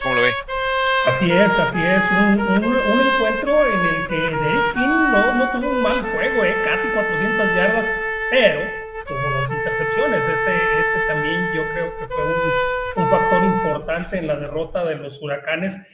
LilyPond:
\new Staff \with { instrumentName = "oboe" } { \time 4/4 \tempo 4 = 139 cis''4 c''2 ais'4 | gis'4. ais'8 c''2 | cis''4. b'8 ais'4 fis'4~ | fis'4 b'4 a'2~ |
a'1~ | a'4 cis''4 a'2~ | a'1 | b'2 a'2 | }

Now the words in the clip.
¿Cómo lo ve? Así es, así es. Un, encuentro en el que Derek King no, no tuvo un mal juego, eh, casi 400 yardas, pero tuvo dos intercepciones. Ese, ese también yo creo que fue un, un factor importante en la derrota de los huracanes.